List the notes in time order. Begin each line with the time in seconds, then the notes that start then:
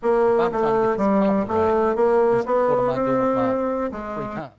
0.02 A#3
0.52 A3
0.97 G3
1.48 A3
1.95 A#3
2.45 B3
2.93 C4
3.91 G#3